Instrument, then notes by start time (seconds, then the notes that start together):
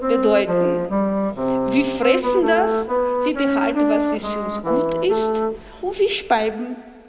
bassoon
0.00 C4
0.47 F3
0.89 G3
1.35 C3
2.00 C4
2.21 B3
2.41 A3
2.87 B3
3.34 C#4
3.73 D4
4.22 G#3
4.62 E3
5.08 A3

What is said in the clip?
Bedeuten, wir fressen das, wir behalten, was es für uns gut ist und wir speiben